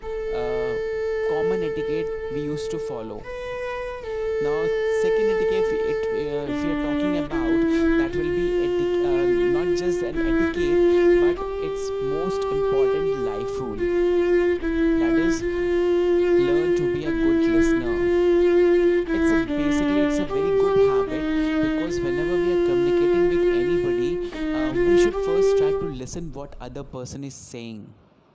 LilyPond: \new Staff \with { instrumentName = "viola" } { \time 4/4 \tempo 4 = 74 a'1 | b'4 a'2. | d'4 e'4 f'2~ | f'8 e'8 f'4 g'2~ |
g'4 f'4 e'4 f'4~ | f'4 e'4 f'4. e'8 | d'4 g'4 dis'4 f'4~ | f'2 dis'8 f'8 g'4 | }